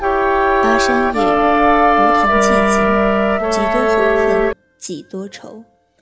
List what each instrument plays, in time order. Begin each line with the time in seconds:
0.00 bassoon E4, clarinet G4, oboe C#5, flute G5
1.13 bassoon D4, clarinet A4, oboe D5, flute F5
2.26 bassoon G3, clarinet A#4, flute E5
3.38 bassoon A3, clarinet A4, oboe C#5
3.97 clarinet G4